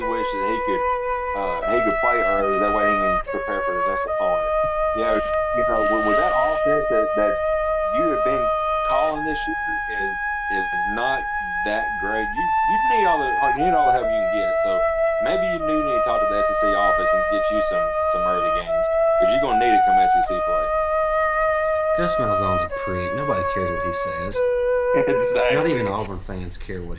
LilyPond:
\new Staff \with { instrumentName = "flute" } { \time 4/4 \tempo 4 = 74 b'2 e''4 dis''4 | cis''4 dis''2.~ | dis''2.~ dis''16 gis''8.~ | gis''2.~ gis''16 a''8.~ |
a''16 gis''8 fis''8 e''2 dis''8.~ | dis''2. e''4 | fis''4 dis''2. | cis''2 b'2 | }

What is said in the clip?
wished that he could uh, he could play early. That way he can prepare for his next opponent. Yeah, you know, with, with that offense that, that you have been calling this year is is not that great. You you need all the you need all the help you can get. So maybe you do need to talk to the SEC office and get you some some early games because you're gonna need it come SEC play. Gus Malzahn's a prick. Nobody cares what he says. exactly. Not even Auburn fans care what